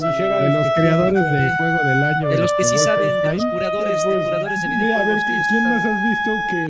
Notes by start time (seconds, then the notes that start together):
0.00 E5
1.14 F#5
2.22 D5
3.37 D#5
4.45 G#5